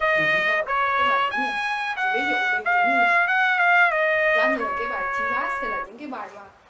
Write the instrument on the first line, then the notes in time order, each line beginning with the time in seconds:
trumpet
0.00 D#5
0.67 C#5
1.30 G#5
1.96 F#5
2.64 F5
3.27 F#5
3.58 F5
3.91 D#5
4.59 C#5